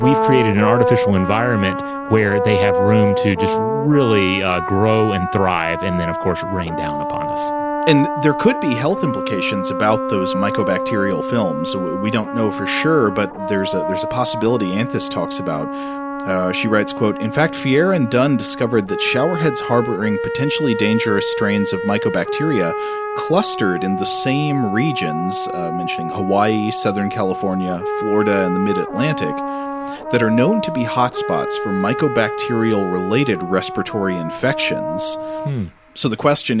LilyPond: \new Staff \with { instrumentName = "trombone" } { \time 4/4 \tempo 4 = 54 a8 b8 cis'4 b4 a8 cis'8 | fis'4 e'4 d'2 | c'2. cis'4 | dis'4 cis'2.~ |
cis'4 gis'4 ais'2 | gis'4 fis'2.~ | fis'4 gis'4 cis'4 dis'4 | gis'2 fis'8 e'8 dis'4 | }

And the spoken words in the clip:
we've created an artificial environment where they have room to just really uh, grow and thrive, and then, of course, rain down upon us. And there could be health implications about those mycobacterial films. We don't know for sure, but there's a there's a possibility. Anthes talks about uh, she writes, quote, In fact, Fierer and Dunn discovered that showerheads harboring potentially dangerous strains of mycobacteria clustered in the same regions, uh, mentioning Hawaii, Southern California, Florida, and the mid-Atlantic, that are known to be hotspots for mycobacterial related respiratory infections. Hmm. So the question